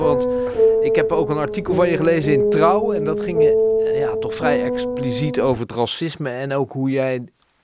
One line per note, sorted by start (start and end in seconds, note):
0.00 0.55 B3
0.55 1.10 A3
1.10 1.66 G#3
1.68 2.22 F#3
2.22 3.33 G#3
3.33 4.41 A3
4.41 5.52 B3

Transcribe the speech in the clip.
Want ik heb ook een artikel van je gelezen in Trouw en dat ging ja, toch vrij expliciet over het racisme en ook hoe jij